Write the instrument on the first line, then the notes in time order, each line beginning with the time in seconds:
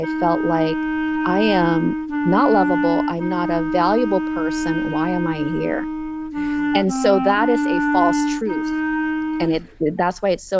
clarinet
0.00 D#4
2.08 D4
3.17 D#4
6.32 D4
6.85 C4
7.35 D4
8.45 D#4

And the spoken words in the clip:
i felt like i am not lovable i'm not a valuable person why am i here mm-hmm. and so that is a false truth and it that's why it's so